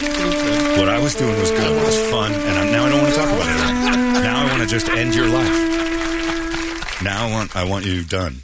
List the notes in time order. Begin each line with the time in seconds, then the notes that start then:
0.00 D4
1.14 A3
2.27 D4
3.41 B3
4.54 E4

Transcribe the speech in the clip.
What I was doing was good. It was fun, and I'm, now I don't want to talk about it anymore. Now I want to just end your life. Now I want I want you done.